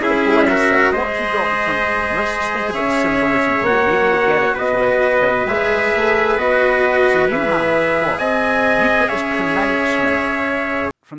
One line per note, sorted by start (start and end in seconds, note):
0.00 0.91 C#4
0.00 0.46 E4
0.00 0.47 G#4
0.00 0.91 E5
0.49 0.93 F#4
0.49 0.92 A#4
0.91 2.73 G#3
0.91 3.66 G#4
0.91 2.74 C5
0.91 2.73 D#5
2.73 3.62 C#4
2.73 4.54 C#5
2.73 3.64 E5
3.62 4.52 A#3
3.62 5.47 F#4
3.62 4.55 F#5
4.54 5.45 B3
4.54 8.18 B4
4.54 5.47 D#5
5.45 5.91 G#3
5.45 6.38 G#4
5.45 6.38 E5
5.95 6.37 A3
6.37 7.27 B3
6.37 7.28 F#4
6.37 7.29 D#5
7.28 8.18 E3
7.28 10.91 G#4
7.28 8.18 E5
8.18 9.09 C4
8.18 9.09 D#5
8.18 9.08 G#5
9.08 10.91 C#4
9.08 10.90 C#5
9.08 10.89 E5